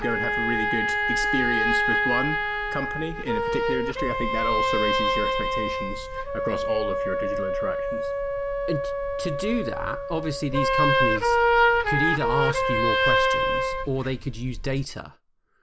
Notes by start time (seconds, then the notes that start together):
0.00 G#4
3.26 A#4
3.95 C5
6.24 C#5
10.53 C5
11.21 A#4
11.84 G#4
12.20 A#4
12.53 C5